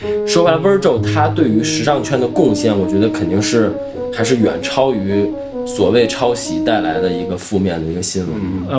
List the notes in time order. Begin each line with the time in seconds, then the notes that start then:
0.01 G#3
0.45 C#3
0.95 G#2
1.36 D#3
1.87 D#4
2.32 D4
2.77 D#4
3.70 C#4
3.95 B3
4.15 A#3
4.40 B3
4.60 C#4
5.09 D#4
5.31 C#4
5.52 B3
5.99 C#4
6.44 D#4
6.91 A#3